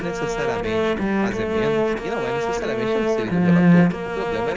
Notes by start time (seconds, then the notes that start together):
0.00 A#3
0.64 A3
0.98 G3
1.32 A3
1.97 A#3
2.61 A3
3.30 F3
3.91 A#3